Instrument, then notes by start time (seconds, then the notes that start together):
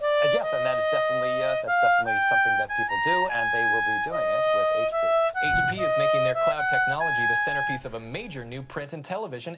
clarinet
0.00 D5
0.41 D#5
1.66 F5
2.04 G5
2.68 G#5
2.88 A#5
3.28 G#5
4.10 D#5
4.91 E5
5.33 F#5
5.76 D#5
6.33 E5
6.55 F#5
6.98 G#5